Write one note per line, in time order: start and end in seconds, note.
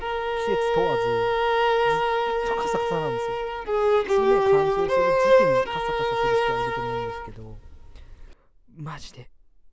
0.00 3.65 A#4
3.65 4.05 G#4
4.08 4.88 G4
4.88 5.65 C5
5.65 7.28 A#4